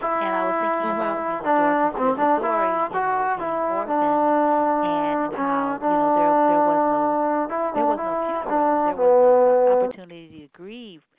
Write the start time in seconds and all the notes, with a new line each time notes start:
0.01 E4
1.44 D4
1.97 C4
2.16 D4
2.42 E4
2.93 F#4
3.39 E4
3.86 D4
5.36 C#4
5.80 D4
7.49 E4
7.73 D4
7.96 E4
8.49 D4
8.95 B3